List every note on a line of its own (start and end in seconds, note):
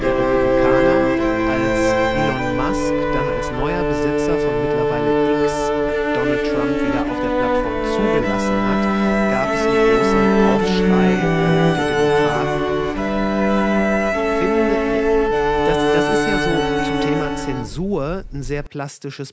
0.00 1.16 C3
0.00 2.35 E4
0.00 1.17 G4
0.00 1.19 C5
1.16 2.34 A2
1.16 2.35 C5
1.16 2.95 G5
2.35 5.88 D3
2.35 9.42 D4
2.35 3.52 B4
2.95 8.22 F#5
3.52 7.05 A4
5.90 6.47 D4
6.47 7.06 C#4
7.08 7.64 B3
7.08 9.42 B4
7.64 8.23 A3
8.22 9.41 G3
8.22 10.58 E5
9.41 10.00 A3
9.41 10.59 C#4
9.41 11.18 A4
10.00 10.59 G3
10.60 11.19 F#3
10.60 14.12 D4
10.60 12.96 F#5
11.19 11.78 E3
11.19 11.77 G4
11.77 12.95 D3
11.77 12.35 A4
12.35 12.93 F#4
12.95 14.12 G3
12.95 14.13 B4
12.95 15.30 E5
14.12 15.30 A3
14.12 15.30 C#4
14.12 17.66 A4
15.30 17.65 D3
15.30 16.48 D4
15.30 17.65 F#5
16.48 17.65 C#4